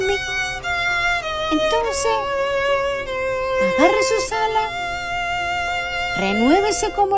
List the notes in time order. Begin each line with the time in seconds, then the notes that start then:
0.00 F#5
0.63 F5
1.22 D#5
1.84 C#5
3.06 C5
4.31 F5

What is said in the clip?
mí. Entonces, agarre su sala, renuévese como